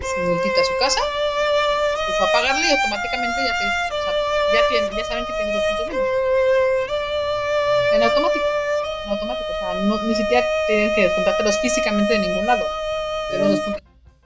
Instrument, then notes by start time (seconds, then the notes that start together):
violin
0.01 C5
0.99 D5
1.95 D#5
2.44 G5
2.94 F5
3.90 D5
4.91 D#5
5.92 C5
6.88 D5
8.83 D#5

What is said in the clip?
su multita a su casa. Pues fue a pagarle y automáticamente ya, te, o sea, ya, tiene, ya saben que tiene dos puntos menos. En automático. En automático. O sea, no, ni siquiera tienes que descontártelos físicamente de ningún lado. Pero- Tienes dos puntos.